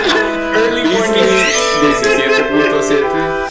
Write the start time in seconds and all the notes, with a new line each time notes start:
0.00 G#3 E4 B4 E5
0.98 A3 A4 C5
1.52 B3 D5
2.01 C4 C5
2.48 D4 G4
3.00 E4 B4 G5